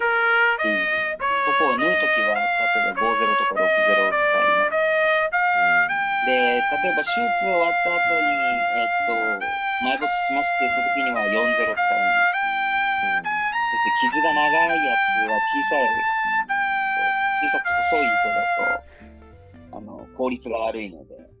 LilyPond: \new Staff \with { instrumentName = "trumpet" } { \time 4/4 \tempo 4 = 102 ais'4 dis''4 cis''4 dis''4 | f''4 cis''4 dis''4 d''4 | dis''4 f''4 g''2 | f''1 |
g''4 f''2 dis''4 | f''4 g''4. gis''8 ais''4 | a''4 g''4 a''2 | g''2 f''2 | }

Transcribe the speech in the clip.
ていう とこを縫うときは、例えば50とか60を使いますよね。うん、で、例えば手術終わった後に、えっと、埋没しますって言ったときには40使いますよ。うんそして傷が長いやつは小さい、小さく細い糸だと、あの、効率が悪いので。